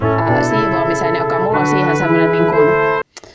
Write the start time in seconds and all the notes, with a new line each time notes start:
0.00 A2 C#4 E4 A4
0.26 B2 D4
0.50 C#3 E4
1.00 A4
1.52 D3 F#4 B4
2.01 E3 E4 G#4
2.52 A3 A4 C5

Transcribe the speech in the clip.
ää, siivoamiseen, joka mulla on siihen semmoinen niin kuin,